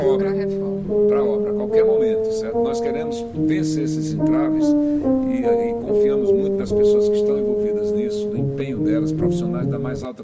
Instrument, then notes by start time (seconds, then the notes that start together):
tuba
0.00 G3
0.88 G#3
1.69 A3
2.52 A#3
3.34 D#3
4.19 D#4
4.59 D4
5.03 C4
5.42 A#3
5.87 G#3
6.23 G3
6.69 G#3
8.36 C#3
8.76 D#3
9.19 F3
9.60 C#3